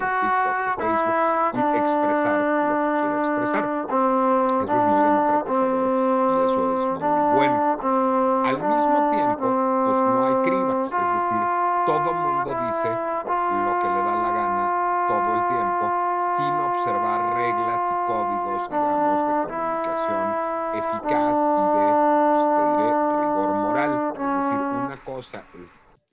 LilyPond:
\new Staff \with { instrumentName = "trombone" } { \time 4/4 \tempo 4 = 77 fis'4 e'4 d'2~ | d'4 c'4 d'4 c'4~ | c'4 d'4 c'4 d'4 | c'2 f'2 |
e'4 f'2.~ | f'1 | d'4 e'2 d'4~ | d'2. cis'4 | }